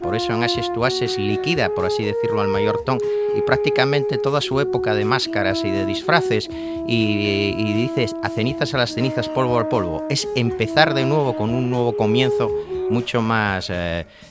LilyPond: \new Staff \with { instrumentName = "horn" } { \time 4/4 \tempo 4 = 147 f'2 fis'2 | gis'4 ais'2 gis'4~ | gis'2~ gis'8. fis'4~ fis'16~ | fis'8. e'2 fis'4 e'16~ |
e'1~ | e'4.~ e'16 dis'2~ dis'16~ | dis'4 gis'8 fis'8 e'4. dis'8 | e'8 fis'8 gis'2 fis'4 | }